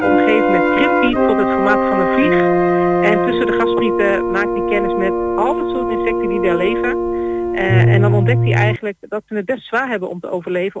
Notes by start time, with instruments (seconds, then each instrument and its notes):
0.00 tuba D4, saxophone F4, flute B4, trumpet F5
1.12 tuba C4, saxophone G4, flute C5, trumpet D#5
2.21 tuba F3, saxophone F4
3.29 tuba A#3, flute A#4, trumpet D5
7.68 tuba A#2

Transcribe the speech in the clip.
Omgeven met krimpt tot het formaat van een vlieg. En tussen de gasprieten maakt hij kennis met alle soorten insecten die daar leven. en dan ontdekt hij eigenlijk dat ze het best zwaar hebben om te overleven.